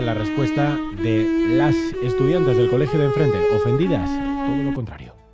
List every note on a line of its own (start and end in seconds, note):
0.00 0.94 D#4
0.97 1.93 E4
1.93 2.86 F#4
2.86 3.81 G#4
3.84 4.76 C#4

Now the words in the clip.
la respuesta de las estudiantes del colegio de enfrente, ofendidas, todo lo contrario.